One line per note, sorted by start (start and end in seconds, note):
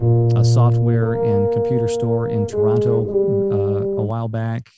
0.00 1.00 A#2
1.00 2.51 A#3
2.51 3.01 G#3
3.06 4.08 G3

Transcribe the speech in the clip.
a software and computer store in Toronto uh, a while back.